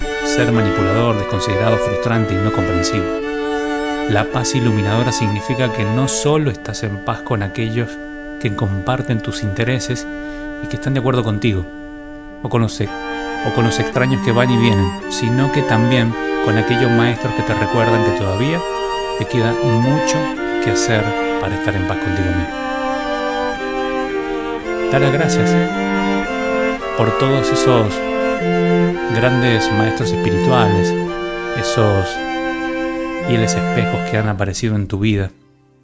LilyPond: <<
  \new Staff \with { instrumentName = "violin" } { \time 4/4 \tempo 4 = 56 fis''8 e''8 d''4 e''4 fis''4 | a''2 fis''2~ | fis''1 | g''4 ais''4 a''4 g''4 |
a''4 ais''4 a''4 f''4 | g''2. f''4~ | f''4 e''4 f''4 g''4 | a''4 g''2 f''4 | }
  \new Staff \with { instrumentName = "violin" } { \time 4/4 a'4 b'4 a'2~ | a'4 cis''4 d''2~ | d''1~ | d''2~ d''8 c''8 ais'4 |
dis''2 d''8 c''8 ais'4~ | ais'4 d''4 g'4 c''8 a'8 | ais'8 c''8 cis''8 g'8 c''8 a'8 ais'4 | a'4 d''4 c''2 | }
  \new Staff \with { instrumentName = "viola" } { \time 4/4 d'8 e'8 fis'4 e'4 d'4 | e'4 a'2.~ | a'1 | d'4 g'4 fis'4 g'8 f'8 |
dis'8 f'8 g'4 f'8 dis'8 f'8 d'8 | dis'4 d'4 dis'4 f'8 dis'8 | d'8 c'8 g'8 e'8 c'8 f'4 e'8 | f'2 e'4 a'4 | }
  \new Staff \with { instrumentName = "cello" } { \time 4/4 d'8 cis'8 b4 cis'4 d'4 | cis'4 a4 d'2~ | d'1 | ais8 a8 g4 d'4 dis'8 d'8 |
c'4 ais4. c'8 d'8 ais8 | dis'8 d'8 c'8 b8 c'8 ais8 a8 f8 | g8 a8 ais8 c'8 a8 f8 c'4 | f4 ais4 c'4 f4 | }
>>